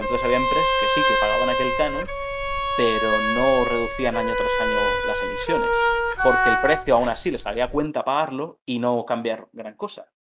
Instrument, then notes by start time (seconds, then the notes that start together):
oboe
0.00 C5
2.07 C#5
4.12 B4
5.46 A#4
6.17 F#4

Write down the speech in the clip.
Entonces había empresas que sí, que pagaban aquel canon, pero no reducían año tras año las emisiones, porque el precio aún así les salía a cuenta pagarlo y no cambiar gran cosa.